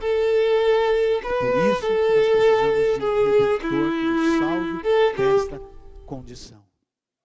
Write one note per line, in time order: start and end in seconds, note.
0.00 1.21 A4
1.23 1.81 B4
1.81 2.99 A4
2.99 3.60 G#4
3.62 4.83 E4
4.83 5.13 A4
5.17 5.47 G4